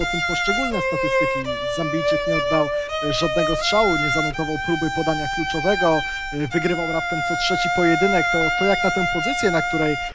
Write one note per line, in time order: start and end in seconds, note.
0.00 0.71 F5
0.71 1.44 C5
1.45 2.88 D5
2.88 3.60 D#5
3.60 4.32 F5
4.33 6.50 G5
6.50 10.11 F5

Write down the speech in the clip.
o tym poszczególne statystyki. Zambijczyk nie oddał żadnego strzału, nie zanotował próby podania kluczowego, wygrywał raptem co trzeci pojedynek. To, to jak na tę pozycję, na której